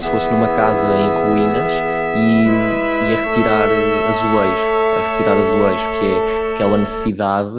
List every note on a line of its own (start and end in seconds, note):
0.00 2.44 E3
0.00 2.43 B3
0.00 2.43 G#4
0.00 7.09 E5
2.43 3.23 G#3
2.43 3.27 E4
2.43 3.23 B4
3.23 7.08 A3
3.23 7.09 A4
3.23 7.08 C#5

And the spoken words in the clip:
se fosse numa casa em ruínas e, e a retirar uh, azulejo a retirar azulejo, que é aquela necessidade